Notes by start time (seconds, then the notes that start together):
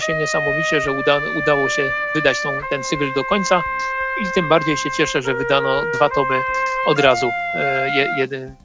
0.00 D#5
0.87 D5
2.62 C5
5.24 A#4
6.10 C5
6.96 F5